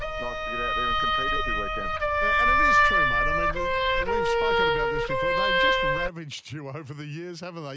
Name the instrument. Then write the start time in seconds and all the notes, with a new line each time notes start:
oboe
0.00 D#5
2.00 D5
3.55 C5
4.06 A#4
5.08 C5